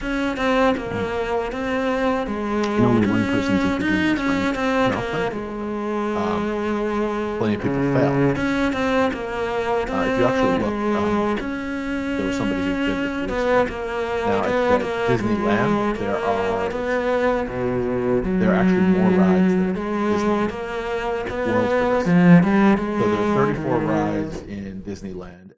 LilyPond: \new Staff \with { instrumentName = "cello" } { \time 4/4 \tempo 4 = 79 cis'8 c'8 ais4 c'4 gis4 | cis'4 dis'8 cis'8 c'8 ais8 gis4~ | gis2 cis4 cis'8 c'8 | ais4 c'4 gis4 cis'4~ |
cis'4. b8 ais4 b8 ais8 | gis4 ais4 b4 b,4 | fis2 gis4 ais4 | b4 f8 g8 gis4 dis4 | }